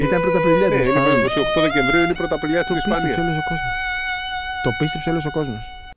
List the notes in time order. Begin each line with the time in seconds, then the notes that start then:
0.01 B4
0.85 C#5
1.27 D#5
1.69 F5
2.15 F#5